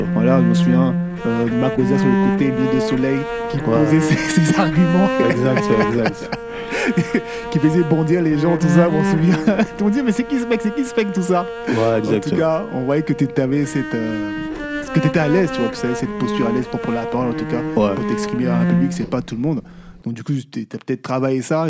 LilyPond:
\new Staff \with { instrumentName = "cello" } { \time 4/4 \tempo 4 = 101 f2 ais8 a8 g4 | a4 ais4 dis4 dis'4 | c'4 gis4 ais2~ | ais2 dis8 f8 g8 dis8 |
ais1~ | ais2. dis'4~ | dis'8 d'8 c'8 b8 c'8 ais8 gis4 | ais4 dis4 gis4 f4 | }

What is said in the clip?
Voilà, je me souviens, euh, Magosa sur le côté, lieu de soleil, qui ouais. posait ses, ses, arguments. Exact, exact. qui faisait bondir les gens, tout ça, on se souvient. on dit, mais c'est qui ce mec, c'est qui ce mec, tout ça? Ouais, exact. En tout cas, on voyait que tu avais cette. Euh, que tu étais à l'aise, tu vois, que cette posture à l'aise pour prendre la parole, en tout cas, ouais. pour t'exprimer à un public, c'est pas tout le monde. Donc, du coup, tu as peut-être travaillé ça.